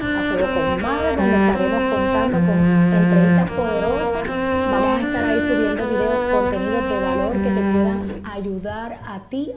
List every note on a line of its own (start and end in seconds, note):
0.00 0.38 D4
0.41 0.79 C4
0.80 1.18 A#3
1.18 1.53 G3
1.53 2.30 C4
2.31 3.47 F3
3.47 4.24 A#3
4.27 5.00 C4
5.00 5.77 D4
5.79 6.53 B3
6.53 7.30 C4
7.31 8.08 G3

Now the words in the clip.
a Fuego con Made, donde estaremos contando con entrevistas poderosas. Vamos a estar ahí subiendo videos, contenidos de valor que te puedan ayudar a ti